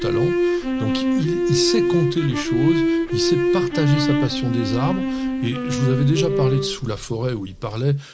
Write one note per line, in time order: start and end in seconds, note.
0.00 0.61 F4
0.62 1.23 C4
1.24 2.15 F4
2.16 2.31 E4
2.32 2.45 D4
2.45 3.06 E4
3.09 3.70 F4
3.71 4.28 D4
4.28 5.51 C4
5.51 6.13 B3
6.14 6.75 G3